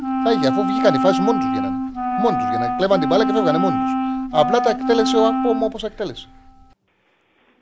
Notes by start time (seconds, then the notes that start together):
0.00 C4
1.92 B3
2.90 C4
4.29 B3
4.77 C4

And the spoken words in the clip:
Θα είχε, αφού βγήκαν οι φάσεις μόνοι τους γίνανε. Μόνοι τους γίνανε. Κλέβαν την μπάλα και φεύγανε μόνοι τους. Απλά τα εκτέλεσε ο Άκπομ όπως εκτέλεσε.